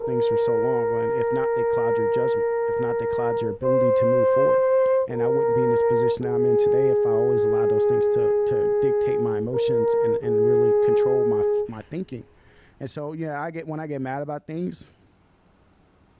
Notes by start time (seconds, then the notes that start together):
0.00 A#4
3.61 C5
5.10 A#4
6.20 G#4
9.52 A#4
10.22 G#4